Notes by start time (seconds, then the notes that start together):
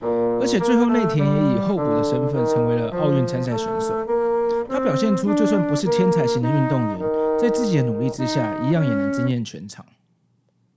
0.01 A#2
0.59 A#3
0.87 A3
1.17 G3
1.75 D3
2.32 D#3
2.90 F3
3.50 A3
4.06 A#3
4.68 C4
5.25 D4
5.85 A#3
6.41 D#4
6.98 D#3
8.18 D#4
8.75 C#4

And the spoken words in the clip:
而且最后内田也以候补的身份成为了奥运参赛选手。他表现出就算不是天才型的运动员，在自己的努力之下，一样也能惊艳全场。